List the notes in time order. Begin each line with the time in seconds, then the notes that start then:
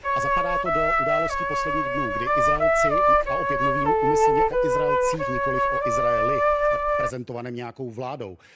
0.03 C#5
0.65 E5
1.29 C#5
2.25 D5
2.59 E5
2.90 D5
3.25 C#5
3.85 A4
4.51 B4
5.18 C#5
5.81 D5